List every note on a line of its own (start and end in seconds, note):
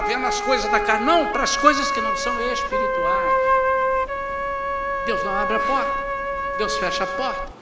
0.00 1.33 G#4
1.33 2.69 C#5
2.70 4.07 C5
4.07 7.48 C#5